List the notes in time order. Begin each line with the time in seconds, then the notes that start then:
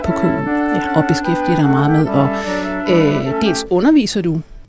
0.00 C#4 E4 A4 E5
0.42 D4 F#5
0.82 C#4
1.22 B3 B4 G5
1.61 A3 F#4 F#5
1.87 G4
2.02 G3 C#4 A4 E5
2.43 F#3 D4 D5
2.62 E5
2.84 G3 B4
3.24 A3 C#4 A4
3.44 G4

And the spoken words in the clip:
på KU, ja. og beskæftiger dig meget med, og øh, dels underviser du